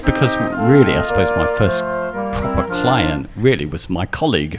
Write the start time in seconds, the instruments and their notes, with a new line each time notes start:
0.00 bassoon C4, clarinet D#4, oboe G4, flute D#5
0.50 bassoon A3, clarinet C4, oboe F4, flute F5
0.83 flute D#5
1.04 clarinet A#3, bassoon A#3, flute D5
1.60 bassoon F3, clarinet A3, flute C5
2.12 bassoon G3, clarinet A#3, flute A#4
2.40 clarinet C4, oboe E4
2.67 bassoon F3, clarinet D4, oboe F4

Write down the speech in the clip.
because really, I suppose my first proper client really was my colleague